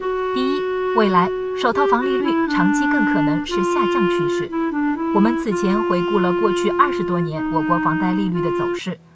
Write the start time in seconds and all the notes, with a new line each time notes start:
0.00 F#4
1.72 G4
1.98 F#4
2.22 E4
2.47 D4
3.48 F4
4.48 E4
4.71 D4
4.95 E4
5.48 F4
7.32 D#4
8.31 F4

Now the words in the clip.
第一，未来首套房利率长期更可能是下降趋势。我们此前回顾了过去二十多年我国房贷利率的走势，